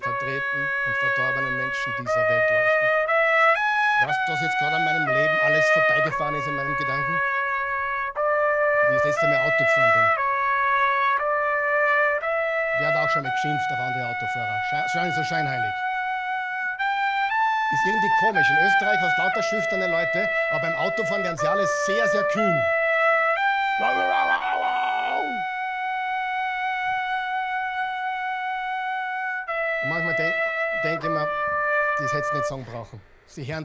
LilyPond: \new Staff \with { instrumentName = "trumpet" } { \time 4/4 \tempo 4 = 59 cis''2 dis''4 e''8 gis''8 | fis''4 dis''4 cis''2 | d''4 e''4 cis''4 d''4 | e''4 fis''2.~ |
fis''8 g''8 a''4 g''8 fis''8 e''4~ | e''4 d''4 e''4 g''4 | fis''1~ | fis''4 e''4. d''4. | }